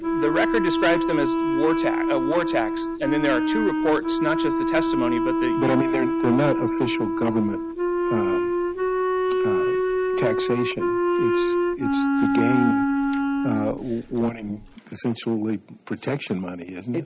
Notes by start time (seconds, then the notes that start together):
0.00 E4
2.99 D#4
4.00 E4
7.75 F4
8.75 F#4
10.77 F4
11.76 C#4